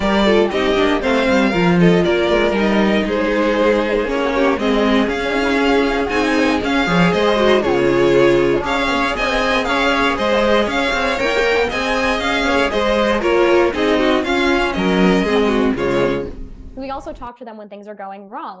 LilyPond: <<
  \new Staff \with { instrumentName = "violin" } { \time 4/4 \tempo 4 = 118 d''4 dis''4 f''4. dis''8 | d''4 dis''4 c''2 | cis''4 dis''4 f''2 | gis''4 f''4 dis''4 cis''4~ |
cis''4 f''4 gis''4 f''4 | dis''4 f''4 g''4 gis''4 | f''4 dis''4 cis''4 dis''4 | f''4 dis''2 cis''4 | }
  \new Staff \with { instrumentName = "violin" } { \time 4/4 ais'8 a'8 g'4 c''4 ais'8 a'8 | ais'2 gis'2~ | gis'8 g'8 gis'2.~ | gis'4. cis''8 c''4 gis'4~ |
gis'4 cis''4 dis''4 cis''4 | c''4 cis''2 dis''4~ | dis''8 cis''8 c''4 ais'4 gis'8 fis'8 | f'4 ais'4 gis'8 fis'8 f'4 | }
  \new Staff \with { instrumentName = "viola" } { \time 4/4 g'8 f'8 dis'8 d'8 c'4 f'4~ | f'4 dis'2. | cis'4 c'4 cis'2 | dis'4 cis'8 gis'4 fis'8 f'4~ |
f'4 gis'2.~ | gis'2 ais'4 gis'4~ | gis'2 f'4 dis'4 | cis'2 c'4 gis4 | }
  \new Staff \with { instrumentName = "cello" } { \time 4/4 g4 c'8 ais8 a8 g8 f4 | ais8 gis8 g4 gis2 | ais4 gis4 cis'2 | c'4 cis'8 f8 gis4 cis4~ |
cis4 cis'4 c'4 cis'4 | gis4 cis'8 c'8 ais4 c'4 | cis'4 gis4 ais4 c'4 | cis'4 fis4 gis4 cis4 | }
>>